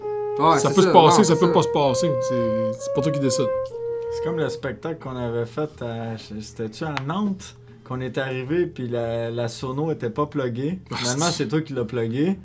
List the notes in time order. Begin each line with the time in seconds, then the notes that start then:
0.00 G#4
0.91 A#4
1.83 C5
2.77 C#5
3.23 C5
3.70 A#4
4.63 G#4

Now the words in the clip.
Ouais, ça peut se passer, Non, ça peut pas se passer. C'est c'est pas toi qui décide. C'est comme le spectacle qu'on avait fait à. C'était-tu à Nantes? Qu'on est arrivé, puis la, la sono était pas pluggée. Ah, Finalement, c'est- toi qui l'as plugué.